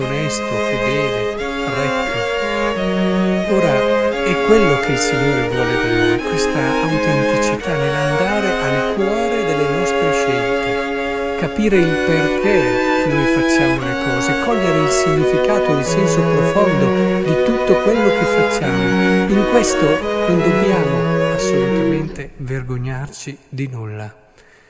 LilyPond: <<
  \new Staff \with { instrumentName = "violin" } { \time 4/4 \tempo 4 = 87 dis''2 f''2 | dis''2 f''2 | fis''4 gis''2 fis''4~ | fis''4 f''2.~ |
f''4 fis''4 a''4 gis''4 | fis''4 e''4 dis''4 cis''4~ | cis''4 dis''4 f''4 fis''4 | dis''8 cis''8 dis''8 e''8 cis''2 | }
  \new Staff \with { instrumentName = "violin" } { \time 4/4 c''2 cis''2~ | cis''4 c''4 cis''4 ais'4~ | ais'4 gis'8 ais'8 c''4 cis''4 | dis''4 cis''2.~ |
cis''4 b'2. | cis''2 b'2 | ais'4 b'2 ais'4 | fis'4 b'2 ais'4 | }
  \new Staff \with { instrumentName = "viola" } { \time 4/4 gis'2. ais'4~ | ais'4 gis'2. | g'8 f'8 dis'2 ais'4 | gis'1~ |
gis'4 fis'2 e'4 | cis'4 fis'2 gis'4 | fis'2 gis'4 cis'4 | dis'4 gis'2 fis'8 e'8 | }
  \new Staff \with { instrumentName = "cello" } { \time 4/4 gis2 cis'8 c'8 ais8 gis8 | fis4 gis4 cis'4 d'4 | dis'4 c'4 gis4 ais4 | c'4 cis'2.~ |
cis'4 d'4 dis'4 e'4 | ais2 b4 e4 | fis4 b4 gis4 fis4 | b8 ais8 gis8 fis8 e4 fis4 | }
>>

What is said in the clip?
onesto, fedele, retto. Ora, è quello che il Signore vuole da noi, questa autenticità nell'andare al cuore delle nostre scelte, capire il perché noi facciamo le cose, cogliere il significato e il senso profondo di tutto quello che facciamo. In questo non dobbiamo assolutamente vergognarci di nulla.